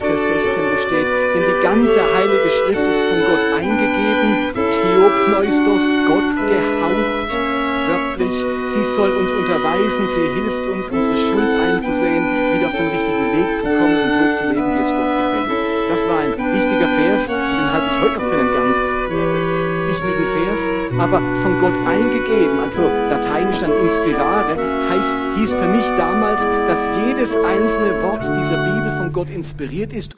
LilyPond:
<<
  \new Staff \with { instrumentName = "oboe" } { \time 4/4 \tempo 4 = 66 d''2 e''4 fis''4 | g''4 e''4 fis''4 e''4~ | e''4 dis''2. | e''8 fis''8 g''2 fis''4 |
e''2 g''4 fis''8 e''8 | d''4 cis''2 b'4~ | b'2 cis''8 d''8 e''4 | d''2 cis''4 fis''4 | }
  \new Staff \with { instrumentName = "violin" } { \time 4/4 a'4 b'4 cis''8 b'8 a'4 | b'4 a'8 g'8 fis'4 b'4 | cis''4 b'2. | a'4 b'4 a'2 |
b'4 a'4 b'4 cis''4 | b'2 ais'4 fis'4~ | fis'4 e'2 fis'4~ | fis'4 e'2 fis'4 | }
  \new Staff \with { instrumentName = "clarinet" } { \time 4/4 fis'4. g'4. fis'8 e'8 | d'4 e'4 d'2 | cis'4 fis'2. | e'4 d'4 e'4 d'4 |
b4 e'4 d'4 cis'4 | fis'4 g'4 fis'8 e'8 d'4~ | d'8 cis'8 b4 a8 b8 cis'4 | b2 a2 | }
  \new Staff \with { instrumentName = "tuba" } { \time 4/4 d'8 cis'8 b4 a4 d'8 cis'8 | b4 cis'4 d'4 gis4 | ais4 b2. | c'4 b4 cis'4 d'4~ |
d'4 cis'4 b4 ais4 | b4 e4 fis4 b,4 | b8 a8 gis4 a4 ais4 | b4 gis4 a4 d4 | }
>>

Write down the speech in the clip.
Vers 16, wo steht, denn die ganze Heilige Schrift ist von Gott eingegeben, Theopneustos, Gott gehaucht, wörtlich. Sie soll uns unterweisen, sie hilft uns, unsere Schuld einzusehen, wieder auf den richtigen Weg zu kommen und so zu leben, wie es Gott gefällt. Das war ein wichtiger Vers und den halte ich heute noch für einen ganz äh, wichtigen Vers, aber von Gott eingegeben, also lateinisch dann inspirare, heißt, hieß für mich damals, dass jedes einzelne Wort dieser Bibel von Gott inspiriert ist,